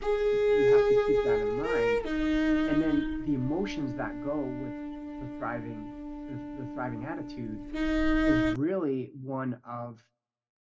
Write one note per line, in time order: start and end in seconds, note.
0.02 1.63 G#4
1.63 2.04 A#4
2.04 3.25 D#4
3.25 7.74 D4
7.74 8.55 D#4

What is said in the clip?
you have to keep that in mind and then the emotions that go with the thriving the, the thriving attitude is really one of